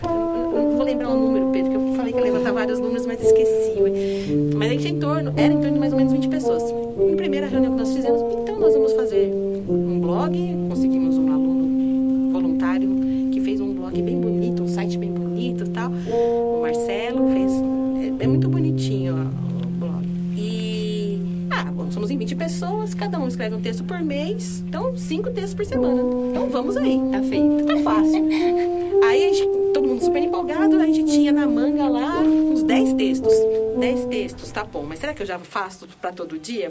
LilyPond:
\new Staff \with { instrumentName = "tuba" } { \time 4/4 \tempo 4 = 56 e'8 d'8 c'4 b4 a8 g8 | d4 d'8 c'8 ais8 g8 c'8 ais8 | a8 g8 f4 c'2~ | c'4 f2 ais4 |
c'4 c4 f2~ | f1 | b4 c'8 d'8 dis'8 f'8 g'4 | f'8 dis'8 d'4 dis'8 c'8 a8 b8 | }